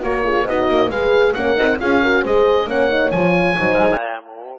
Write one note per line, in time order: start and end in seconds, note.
0.00 0.46 A#3
0.00 0.22 F#4
0.00 0.24 A#4
0.00 0.48 C#5
0.23 0.45 F4
0.23 0.46 G#4
0.46 0.69 B3
0.46 0.90 D#4
0.46 0.89 F#4
0.46 0.90 D#5
0.69 0.89 A#3
0.89 1.33 G#3
0.89 1.35 G#4
0.89 1.33 B4
0.89 1.33 F5
1.33 1.57 A#3
1.33 1.55 C#4
1.33 1.80 A#4
1.33 1.78 F#5
1.55 1.80 C4
1.55 1.77 D#4
1.80 2.24 C#4
1.80 2.02 F4
1.80 2.02 G#4
1.80 2.24 F5
2.02 2.26 F#4
2.02 2.21 A#4
2.21 2.66 G#3
2.21 2.67 G#4
2.21 2.66 C5
2.21 2.69 D#5
2.66 3.11 A#3
2.66 2.89 C#4
2.66 3.57 C#5
2.66 3.10 F#5
2.89 3.11 D#4
3.10 3.56 F3
3.10 3.57 F4
3.10 3.97 G#5
3.57 3.80 F#3
3.57 3.97 D#4
3.57 3.97 C5
3.80 3.97 G#3